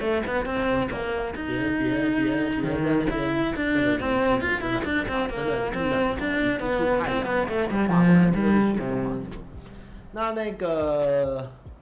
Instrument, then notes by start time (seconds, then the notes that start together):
cello
0.00 A3
0.26 B3
0.45 C4
0.90 A#3
1.35 D#4
2.63 D#3
3.10 E4
3.56 D4
4.00 C4
4.41 F4
4.61 E4
4.84 D4
5.08 C4
5.29 A#3
5.74 C4
6.19 D4
6.60 B3
7.07 C4
7.25 B3
7.48 A3
7.70 G3
7.89 F3
8.34 G3
8.79 C3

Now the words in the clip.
哎，用走的吧，别别别别在那边那个年轻的，真的很可怕，真的，一冷哦，一一出太阳完哦，化过，反正就是雪状况很多。那那个